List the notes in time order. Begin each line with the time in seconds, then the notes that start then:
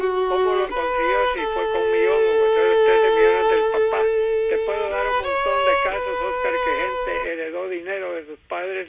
0.00 F#4
0.70 B4
1.36 A4
4.91 B4
5.23 C#5
5.91 B4